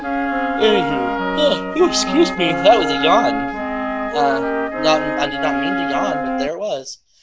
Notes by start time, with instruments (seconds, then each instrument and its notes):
0.00 bassoon C#4, clarinet C#4, oboe G#4, flute F5
0.30 bassoon C4
0.58 bassoon A#3
0.64 oboe A#4
0.87 bassoon G#3
1.18 bassoon F#3, flute D#5
1.77 bassoon G#3, clarinet C4, oboe G#4
2.05 bassoon F#3
2.35 bassoon F3, clarinet C#4, flute F5
2.68 bassoon D#3
2.97 bassoon C#3
3.51 bassoon G#3, clarinet C4, flute D#5
4.10 bassoon A#3, clarinet C#4, flute C#5
4.39 oboe G4, flute D#5
4.70 bassoon C4, clarinet D#4, oboe G#4
5.31 bassoon C#4, clarinet C#4, flute F5
5.91 bassoon C4
6.19 clarinet C4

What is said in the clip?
Anywho, oh, oh, excuse me, that was a yawn. Uh, not I did not mean to yawn, but there it was.